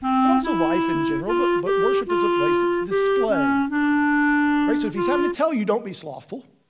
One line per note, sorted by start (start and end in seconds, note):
0.02 0.42 C4
0.42 1.24 E4
1.25 1.63 F4
1.63 2.04 G4
2.06 2.87 F4
2.87 3.27 G4
3.27 3.68 C#4
3.68 4.92 D4
4.94 5.35 F4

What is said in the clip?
but also life in general, but, but worship is a place it's displayed. Right? So if he's having to tell you don't be slothful,